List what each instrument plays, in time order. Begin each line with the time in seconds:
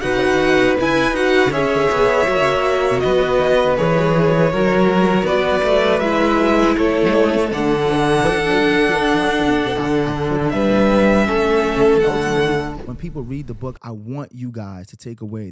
0.00 cello D#4, viola F#4, violin B4 F#5
0.79 viola E4, cello E4, violin G#5
1.11 cello D#4, viola F#4, violin F#5
1.50 cello C#4, viola G#4, violin C#5 E5
1.90 cello B3
2.26 cello A#3, viola F#4
2.99 cello B3, violin B4 D#5
3.76 cello E3, viola G#4, violin C#5
4.52 cello F#3, viola F#4, violin A#4
5.23 cello B3, violin B4 D5
5.63 cello A3
5.99 cello G#3, viola E4, violin E5
6.77 cello A3, violin A4 C#5
7.50 cello D3, viola D4, violin F#5
8.27 cello D4
9.78 cello D3
10.49 cello G3, violin B4 E5
11.25 cello A3, viola C#4, violin A4
11.98 cello D3, viola A3, violin F#5